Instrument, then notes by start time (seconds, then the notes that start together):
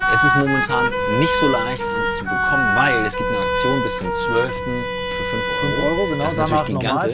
oboe
0.00 F#4
0.45 G#4
0.68 A#4
0.90 B4
1.78 A#4
2.25 F#4
3.12 B4
4.03 A#4
4.47 B4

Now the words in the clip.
Es ist momentan nicht so leicht, eins zu bekommen, weil es gibt eine Aktion bis zum 12. für 5 Euro. 5 Euro, genau. Das ist natürlich gigantisch.